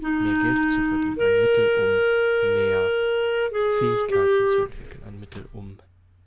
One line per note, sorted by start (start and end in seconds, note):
0.00 1.16 D#4
1.16 3.51 A#4
3.51 4.09 G#4
4.09 4.67 G4